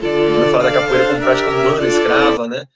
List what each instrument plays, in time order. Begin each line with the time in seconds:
0.00 cello D3, viola F4, violin A4 D5
0.59 viola A4, violin D5 F5
0.87 cello D4, violin C5
1.17 viola G4, violin A#4 E5
1.50 cello C#4
1.77 cello D4, viola F4, violin A4 D5
2.09 cello C4, viola E4